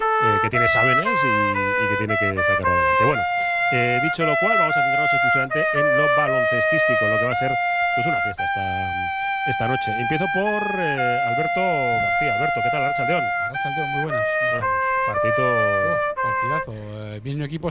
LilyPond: \new Staff \with { instrumentName = "trumpet" } { \time 4/4 \tempo 4 = 115 a'4 e''4 c''4 b'4 | e''8 d''8 c''4 f''2 | e''4 f''4. dis''8 d''4 | dis''2 f''2 |
g''1 | gis''4 f''2.~ | f''2 g''4 dis''4 | c''4 d''2 c''4 | }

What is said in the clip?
eh, que tiene exámenes y, y, que tiene que sacarlo adelante. Bueno, eh, dicho lo cual, vamos a centrarnos exclusivamente en lo baloncestístico, lo que va a ser pues una fiesta esta, esta noche. Empiezo por eh, Alberto García. Alberto, ¿qué tal, Arrachaldeón? Arrachaldeón, muy buenas. ¿Cómo bueno, estamos? Partito. Oh, partidazo. Eh, viene un equipo,